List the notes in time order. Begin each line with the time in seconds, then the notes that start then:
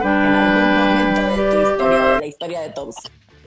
0.00 G3 D4 B4 G5
1.34 G4 D5
1.78 C4 C5 E5